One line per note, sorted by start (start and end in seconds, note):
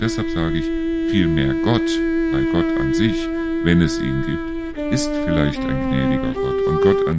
0.00 4.74 E4
4.75 5.54 D4
5.54 6.33 C4
6.34 7.13 G4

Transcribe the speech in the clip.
deshalb sage ich, vielmehr Gott, weil Gott an sich, wenn es ihn gibt, ist vielleicht ein gnädiger Gott. Und Gott an